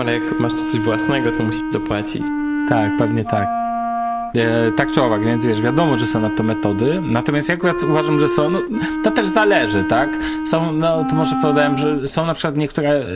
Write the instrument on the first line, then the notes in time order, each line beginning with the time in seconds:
clarinet
0.00 D#4
2.16 D4
3.22 A#3
4.37 D#4
7.59 F4
8.70 D#4
10.92 C4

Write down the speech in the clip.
ale jak masz coś własnego, to musisz dopłacić. Tak, pewnie tak. E, tak czy owak, więc wiesz, wiadomo, że są na to metody. Natomiast ja akurat uważam, że są, no, to też zależy, tak? Są, no, to może podałem, że są na przykład niektóre